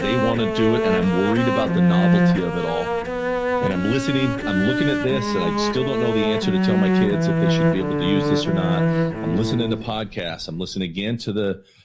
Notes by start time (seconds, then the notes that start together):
0.00 C4
0.37 A3
1.03 A#3
1.36 C4
1.68 F3
2.38 A#3
3.05 B3
3.71 C#4
4.41 D4
5.10 G#3
5.74 A3
6.42 F#3
7.10 E3
7.78 D3
8.44 E3
9.13 A2